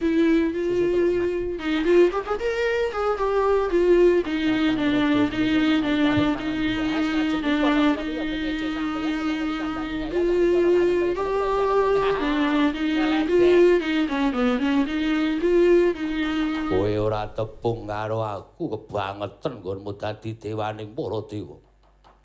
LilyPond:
\new Staff \with { instrumentName = "viola" } { \time 4/4 \tempo 4 = 113 e'4 f'2 dis'8 f'8 | g'16 gis'16 ais'4 gis'8 g'4 f'4 | dis'4 d'4 dis'4 d'4 | dis'2 d'4 dis'4~ |
dis'2. f'4~ | f'4 g'2 d'4 | dis'4 f'4 dis'8 cis'8 b8 cis'8 | dis'4 f'4 dis'2 | }